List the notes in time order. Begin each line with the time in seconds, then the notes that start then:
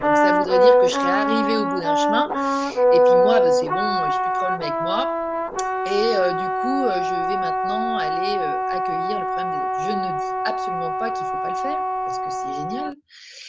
0.01 D4
0.48 B3
0.91 C#4
1.82 D4
2.32 C#4
2.74 B3
3.69 F#4
4.59 E4
5.55 F#4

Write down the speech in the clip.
Donc ça voudrait dire que je serais arrivée au bout d'un chemin et puis moi, ben, c'est bon, j'ai plus de problème avec moi. Et euh, du coup, euh, je vais maintenant aller euh, accueillir le problème des autres. Je ne dis absolument pas qu'il faut pas le faire parce que c'est génial.